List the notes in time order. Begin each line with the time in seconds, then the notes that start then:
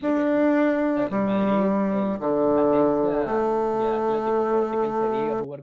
0.01 D4
1.10 G3
2.20 D3
3.25 A3